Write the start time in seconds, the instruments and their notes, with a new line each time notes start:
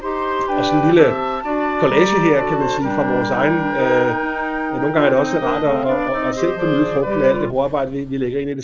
0.00 bassoon D#4, clarinet G4, oboe C5, flute C6
0.47 bassoon D4, oboe B4, flute G5
0.95 bassoon C4, oboe E5, flute A5
1.43 bassoon D4, clarinet F#4, oboe D5
1.87 bassoon G3, clarinet G4, flute A#5
2.34 bassoon D3, clarinet F#4, flute A5
2.58 oboe C5
2.81 bassoon G3, clarinet D4, oboe A#4, flute G5
3.30 clarinet D#4
3.55 clarinet D4
3.75 bassoon D#3, clarinet D#4
4.22 bassoon D#4
4.93 bassoon D4, clarinet F4
5.14 bassoon C4, clarinet D#4, oboe D#5
5.40 bassoon A#3, clarinet D4
5.60 bassoon A3, clarinet C4, flute F5
5.87 bassoon B3, clarinet D4, oboe D5
6.11 bassoon C4, clarinet D#4, flute D#5
6.35 clarinet G4, oboe C5
6.54 bassoon F3, clarinet G#4, flute D5
7.01 bassoon G3, clarinet G4, oboe B4
7.28 clarinet F4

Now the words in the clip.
Og sådan en lille collage her, kan man sige, fra vores egen øh, øh, nogle gange er det også rart at, at, at, at selv kunne nyde frugten af alt det hårde arbejde, vi, vi lægger ind i det.